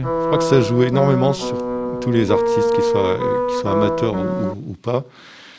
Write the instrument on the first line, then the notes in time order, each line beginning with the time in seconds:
bassoon
0.02 E3
0.91 F#3
1.37 B2
2.27 A#3
3.17 B3
3.64 E3
4.11 F#3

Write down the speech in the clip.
hein. Je crois que ça joue énormément sur tous les artistes, qu'ils soient, soient amateurs ou, pas,